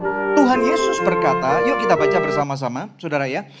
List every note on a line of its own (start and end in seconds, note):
0.00 0.49 G3
0.00 0.48 D4
0.00 0.51 G4
0.00 0.52 A#4
0.51 0.97 A3
0.51 0.97 C4
0.51 0.77 F4
0.51 1.48 C5
0.78 0.97 G4
0.97 1.46 F3
0.97 1.94 F4
0.97 1.46 A4
1.48 1.96 A#3
1.48 2.42 A#4
1.48 1.95 D5
1.95 2.42 G3
1.95 2.42 G4
1.95 2.42 E5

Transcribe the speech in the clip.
Tuhan Yesus berkata, yuk kita baca bersama-sama, saudara ya.